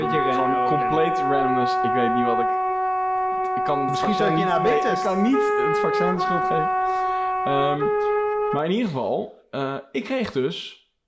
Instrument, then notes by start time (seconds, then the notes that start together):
trombone
0.00 F#4
5.32 G#4
6.17 F#4
7.79 G#4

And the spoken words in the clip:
beetje ran- Gewoon ook compleet randomness. Ik weet niet wat ik. Ik kan het Misschien zou je niet, een nee, AB-test. ik kan niet het vaccin de schuld geven. Ehm, maar in ieder geval, eh, ik kreeg dus